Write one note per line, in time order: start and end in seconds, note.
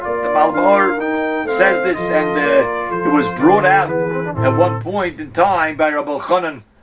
0.00 0.52 A#3
0.00 0.96 F4
0.00 0.51 D5
0.00 0.52 D5
0.52 0.97 D4
0.52 1.45 A#4
0.52 1.00 F5
0.97 1.43 D#4
0.97 1.47 D#4
0.97 1.47 G5
1.43 1.91 A3
1.43 1.94 C4
1.43 1.93 C5
1.43 1.93 F5
1.93 2.42 F3
1.93 3.86 F4
1.93 2.42 A4
1.93 2.41 D#5
2.42 2.90 A#3
2.42 2.87 A#4
2.42 2.91 D5
2.87 3.37 F3
2.87 3.35 A4
2.87 3.39 C5
3.37 3.85 D3
3.37 3.62 B4
3.37 3.62 D5
3.62 3.85 A4
3.62 3.86 C5
3.85 4.33 E3
3.85 4.10 B3
3.85 4.32 G#4
3.85 4.34 B4
4.12 4.24 C4
4.25 4.34 D4
4.32 4.83 A2
4.32 4.82 C4
4.32 4.80 E4
4.32 4.84 A4